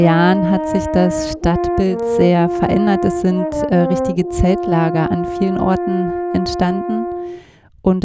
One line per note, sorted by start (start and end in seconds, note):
0.00 1.39 D#4
1.41 1.85 F4
1.85 2.32 A#3
2.34 3.27 F4
3.28 3.50 D#4
3.50 3.70 D4
3.70 4.16 C4
4.18 7.44 F4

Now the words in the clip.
Jahren hat sich das Stadtbild sehr verändert. Es sind äh, richtige Zeltlager an vielen Orten entstanden. Und